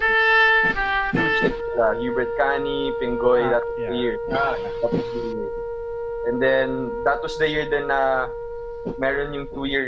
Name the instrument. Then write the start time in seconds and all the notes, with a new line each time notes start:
oboe
0.00 A4
0.75 G4
1.15 A4
1.49 A#4